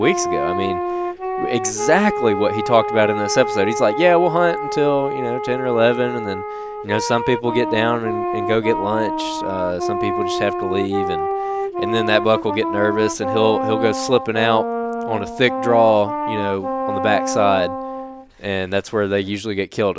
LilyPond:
\new Staff \with { instrumentName = "saxophone" } { \time 4/4 \tempo 4 = 105 f'2 fis'4 gis'4~ | gis'1~ | gis'1 | ais'4 dis'4 f'4 dis'4~ |
dis'4 f'2 g'4~ | g'8 f'4 e'16 d'16 e'4 c'4~ | c'4 ais2 c'4 | d'4 c'2. | }